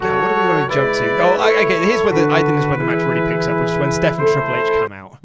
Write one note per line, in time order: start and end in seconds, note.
0.00 0.70 F#3
0.00 0.68 F#4
0.00 0.68 A4
0.00 0.68 C#5
0.68 1.40 G#3
0.68 2.08 E4
0.68 1.72 B4
0.68 1.38 D5
1.40 2.10 A3
1.40 2.11 C#5
1.74 2.77 A4
2.09 2.77 D3
2.09 2.79 F#4
2.09 4.17 B4
2.77 4.17 E3
2.77 4.87 E4
2.77 4.17 G#4
4.17 4.87 A3
4.17 4.87 A4
4.17 4.87 C5